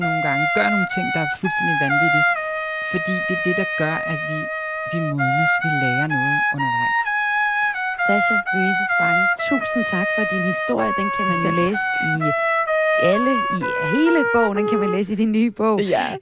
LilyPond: \new Staff \with { instrumentName = "trumpet" } { \time 4/4 \tempo 4 = 128 f''2 fis''4 gis''4 | f''4 dis''2.~ | dis''2. f''4 | fis''4 gis''4 ais''4 gis''4~ |
gis''8 fis''8 f''4 fis''4 f''4 | e''8 dis''2~ dis''8 cis''4~ | cis''4 fis''4 e''4 dis''4 | cis''4 b'4 ais'4 gis'4 | }